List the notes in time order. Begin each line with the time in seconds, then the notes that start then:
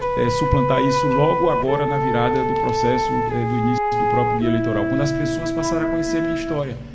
0.00 B4
1.66 A4
3.30 G#4
4.40 E4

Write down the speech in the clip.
é, suplantar isso logo agora na virada do processo é, do início do próprio guia eleitoral, quando as pessoas passarem a conhecer a minha história,